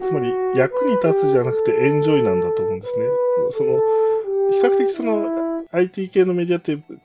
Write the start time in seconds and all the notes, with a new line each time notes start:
0.00 F#4
0.71 B4
1.04 G4
1.41 A4
2.83 B4
3.53 A4
4.23 G4
4.93 E4